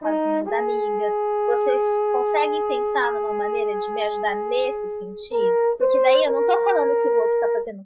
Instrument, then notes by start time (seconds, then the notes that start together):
horn
0.01 D#4
0.45 G#4
5.31 A#4
5.79 C5
6.26 A#4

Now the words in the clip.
com as minhas amigas. Vocês conseguem pensar numa maneira de me ajudar nesse sentido? Porque daí eu não tô falando que o outro tá fazendo